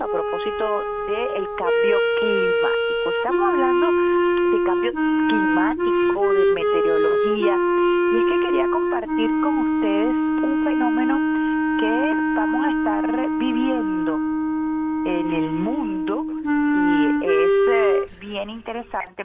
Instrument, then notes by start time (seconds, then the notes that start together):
clarinet
0.00 G#4
1.64 A#4
3.28 F4
4.92 D#4
5.75 F4
6.18 G4
6.57 G#4
7.39 F4
9.03 D#4
16.43 D4
17.23 G4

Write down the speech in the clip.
a propósito del cambio climático. Estamos hablando de cambio climático, de meteorología, y es que quería compartir con ustedes un fenómeno que vamos a estar viviendo en el mundo y es eh, bien interesante